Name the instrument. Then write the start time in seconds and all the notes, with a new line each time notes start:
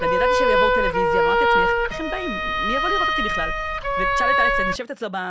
oboe
0.00 B4
0.93 A#4
1.90 D#5
3.83 C#5